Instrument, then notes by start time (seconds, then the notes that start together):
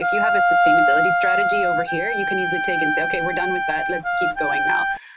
clarinet
0.00 F5
1.86 G5
4.03 F5
4.34 G5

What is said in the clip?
If you have a sustainability strategy over here, you can easily take and say, okay, we're done with that. Let's keep going now.